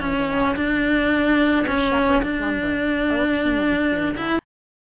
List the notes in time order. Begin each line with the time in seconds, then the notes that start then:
0.00 C#4
0.55 D4
1.67 C#4
2.22 D4
4.17 E4